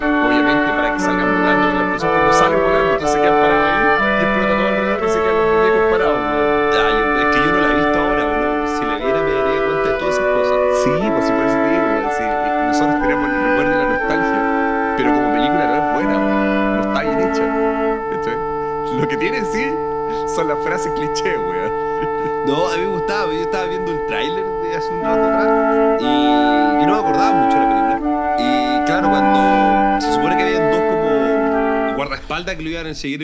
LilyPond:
<<
  \new Staff \with { instrumentName = "flute" } { \time 4/4 \tempo 4 = 60 a'4 d''4 fis''8 e''8 fis''8 g''8 | e''2 fis''2~ | fis''4 e''4 d''4 e''4 | fis''4 g''2 fis''4 |
e''2 fis''2~ | fis''1~ | fis''4 e''4 fis''4 g''4 | fis''4 g''4 fis''8 e''4. | }
  \new Staff \with { instrumentName = "oboe" } { \time 4/4 fis'4 a'4 d''8 cis''8 d''4~ | d''4 cis''4 d''2~ | d''4 b'2 a'4~ | a'4 b'4 a'2 |
b'4 a'2.~ | a'1~ | a'1~ | a'4 b'4 a'4. g'8 | }
  \new Staff \with { instrumentName = "clarinet" } { \time 4/4 d'2 a'8 g'8 a'4 | b'4 a'2.~ | a'4 g'4 fis'4 e'4 | d'2 e'4 d'4~ |
d'4 cis'4 d'2~ | d'1~ | d'4 cis'4 d'4 e'4 | d'2. cis'4 | }
  \new Staff \with { instrumentName = "bassoon" } { \time 4/4 d'4 fis4 e4 d4 | g4 a4 d4 d'4~ | d'4 e'4 b4 cis'4 | d'4 b4 cis'4 d'4 |
g4 a4 d2~ | d1~ | d4 a4 d'4 cis'4 | d'4 g4 a2 | }
>>